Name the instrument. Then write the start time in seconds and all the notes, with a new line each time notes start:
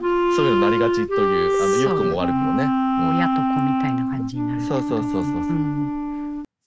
clarinet
0.00 F4
1.08 G4
2.19 C4
4.31 D4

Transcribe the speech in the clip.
そういうのなりがちという、あの、良くも悪くもね。うん親と子みたいな感じになるそうそう。そうそう。うん。